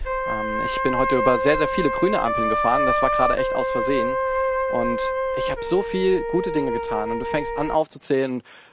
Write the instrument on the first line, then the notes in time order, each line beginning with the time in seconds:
flute
0.05 C5
2.24 D5
3.36 C5
5.56 A#4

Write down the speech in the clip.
Ähm, ich bin heute über sehr, sehr viele grüne Ampeln gefahren. Das war gerade echt aus Versehen. Und ich habe so viel gute Dinge getan. Und du fängst an aufzuzählen.